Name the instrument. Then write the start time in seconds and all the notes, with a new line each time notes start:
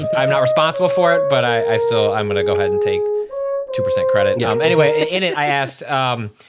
horn
0.00 D#5
0.71 C#5
1.44 A#4
2.16 G#4
3.29 C#5
3.67 C5
4.39 A#4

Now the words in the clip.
Um, I'm not responsible for it, but I, I still I'm gonna go ahead and take two percent credit. Yeah. Um, anyway, in it I asked um,